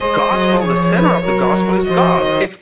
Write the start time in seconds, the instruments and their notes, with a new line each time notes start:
0.00 cello G#3, viola G#4, saxophone C5, violin D#5
0.30 cello F#3
0.60 cello F3, violin C#5, saxophone C#5
0.94 saxophone B4
1.22 cello F#3, viola F#4, saxophone A#4
1.84 cello F3, saxophone C5, violin D#5
2.16 cello D#3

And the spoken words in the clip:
gospel, the center of the gospel is God. Es